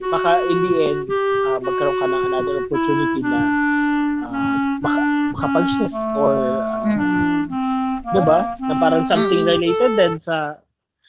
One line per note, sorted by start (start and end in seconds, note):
0.00 1.06 F#4
1.06 1.60 G4
1.60 2.68 F#4
2.70 3.20 E4
3.20 4.27 D4
4.29 4.80 C#4
4.80 5.33 D4
5.37 5.90 C#4
5.90 6.94 A3
6.94 7.47 D4
7.47 8.01 C4
8.03 8.56 A#3
8.58 9.12 C4
9.12 9.63 G4
9.63 10.17 A4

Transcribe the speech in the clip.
baka in the end, ah, magkaroon ka ng another opportunity na ah, maka, makapag-shift or ah, Mm-mm. 'di ba? Na parang something Mm-mm. related din sa